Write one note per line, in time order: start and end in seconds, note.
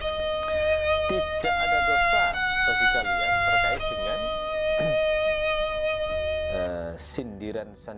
0.00 1.43 D#5
1.43 2.33 F5
2.33 3.04 F#5
3.04 3.76 F5
3.79 6.67 D#5